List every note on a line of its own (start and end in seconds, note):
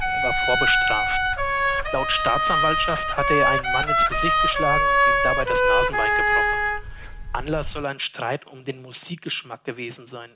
0.00 1.36 F#5
1.36 1.82 C#5
1.84 3.16 D#5
3.16 3.61 C#5
3.63 3.86 F#5
3.86 4.09 E5
4.10 4.54 D#5
4.54 5.45 C#5
5.45 5.91 B4
5.92 6.83 G#4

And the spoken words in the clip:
Er war vorbestraft. Laut Staatsanwaltschaft hatte er einen Mann ins Gesicht geschlagen und ihm dabei das Nasenbein gebrochen. Anlass soll ein Streit um den Musikgeschmack gewesen sein.